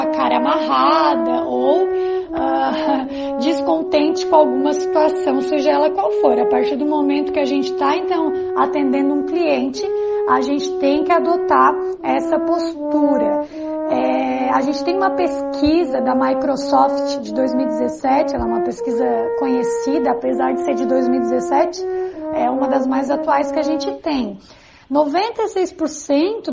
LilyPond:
\new Staff \with { instrumentName = "horn" } { \time 4/4 \tempo 4 = 80 dis'4 e'4 fis'4 e'8 dis'8 | cis'4 fis'2. | gis'4 fis'2.~ | fis'4 gis'4 fis'2 |
e'4 d'4 dis'4 cis'4~ | cis'4 c'4 cis'4 dis'4 | cis'8 f'8 ais'2 f'4~ | f'4 fis'8 dis'8 c'8 cis'16 dis'16 cis'4 | }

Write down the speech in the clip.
a cara amarrada ou descontente com alguma situação, seja ela qual for. A partir do momento que a gente está, então, atendendo um cliente, a gente tem que adotar essa postura. É, a gente tem uma pesquisa da Microsoft de 2017, ela é uma pesquisa conhecida, apesar de ser de 2017, é uma das mais atuais que a gente tem. 96%